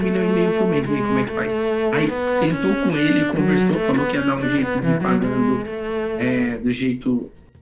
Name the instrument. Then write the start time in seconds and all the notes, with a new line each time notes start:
cello
0.00 A3
0.85 G#3
1.28 A3
2.09 B3
2.51 C#4
2.93 D4
3.37 F#3
3.73 A3
3.97 B3
4.17 C#4
4.41 D4
4.62 B3
4.82 E3
5.00 F#3
5.24 G#3
5.65 A3